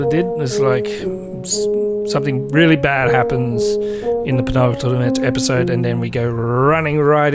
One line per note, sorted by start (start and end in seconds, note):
0.00 0.48 A#3
0.48 0.99 G#3
1.01 1.51 F#3
1.51 2.51 G#3
2.51 3.02 C#4
3.02 3.50 A#3
3.50 4.01 G#3
4.02 4.27 A#3
4.29 4.55 C4
4.56 5.02 C#4
5.02 5.52 C4
5.55 6.05 F3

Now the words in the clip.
of did. It's like s- something really bad happens in the penultimate episode, and then we go running right